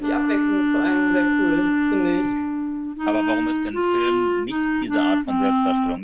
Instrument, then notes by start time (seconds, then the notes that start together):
clarinet
0.00 D4
2.96 D#4
3.73 F4
4.47 D#4
4.86 D4
5.24 C4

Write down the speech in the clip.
Die Abwechslung ist vor allem sehr cool, finde ich. Aber warum ist denn Film nicht diese Art von Selbstdarstellung?